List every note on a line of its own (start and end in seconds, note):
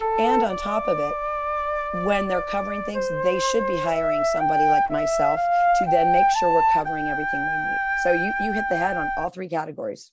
0.00 0.46 A4
0.48 2.92 D5
2.93 3.90 C5
3.90 4.39 E5
4.39 4.88 G5
4.89 5.36 E5
5.36 5.85 F5
5.85 6.33 G5
6.33 6.82 A5
6.84 9.27 G5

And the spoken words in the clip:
And on top of it, when they're covering things, they should be hiring somebody like myself to then make sure we're covering everything they need. So, you, you hit the head on all three categories.